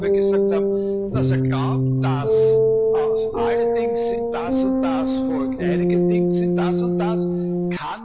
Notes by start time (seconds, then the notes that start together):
0.00 G3
1.13 C3
2.21 A3
3.35 A#3
4.47 C4
5.59 F3